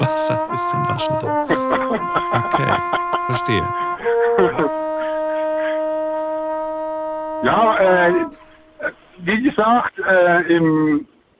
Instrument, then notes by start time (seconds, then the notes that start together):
trombone
0.00 D#4
0.49 F4
0.97 D#4
1.25 D4
1.46 C4
1.97 F4
4.02 A#3
4.55 D#4
7.80 E4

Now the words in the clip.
Wasser ist zum Waschen da. Okay, verstehe. Ja, äh, wie gesagt, äh, im,